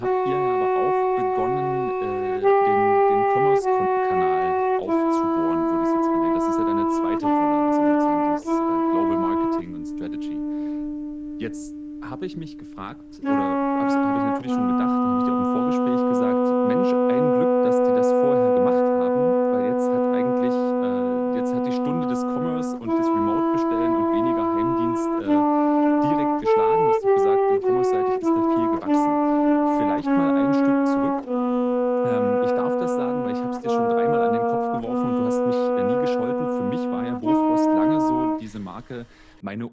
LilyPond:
\new Staff \with { instrumentName = "saxophone" } { \time 4/4 \tempo 4 = 50 fis'2 g'4 fis'4 | e'2 d'4 e'4 | d'2. cis'4 | b1~ |
b2. e'4~ | e'4 d'4 a'8 g'8 fis'8 e'8 | d'4 cis'4 b2 | ais4 b2 dis'4 | }